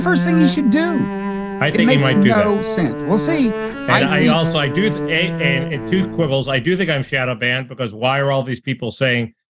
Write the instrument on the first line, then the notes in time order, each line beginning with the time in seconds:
cello
0.00 F3
0.54 G3
1.73 D3
2.27 A3
2.87 D3
3.42 A3
3.72 C#4
3.98 F#3
4.29 E3
4.57 D3
5.16 E3
5.72 A2